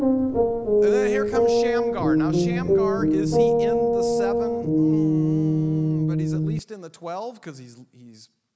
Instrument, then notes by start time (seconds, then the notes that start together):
tuba
0.00 C4
0.34 A#3
0.65 G#3
1.32 A#3
2.00 D#3
2.31 F3
2.66 G3
2.98 D#3
3.31 A#3
4.63 D#3